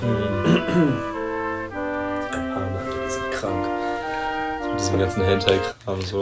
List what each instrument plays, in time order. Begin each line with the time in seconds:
0.00 bassoon G3, clarinet G4, oboe B4, flute D5
0.27 clarinet F4
0.56 bassoon G#3, clarinet E4, flute E5
0.85 flute D5
1.12 bassoon A3, oboe A4, flute C5
1.69 bassoon B3, clarinet D4, oboe G4, flute D5
2.27 clarinet C4, bassoon C4, flute E5
2.84 clarinet G4, oboe C5
3.42 bassoon D4, clarinet F4, oboe A#4, flute F5
4.00 bassoon D#4, clarinet D#4, flute G5
4.58 bassoon D4, clarinet F4, flute F5
5.12 bassoon A#3, clarinet A#4, oboe D5
5.42 clarinet G#4, oboe C5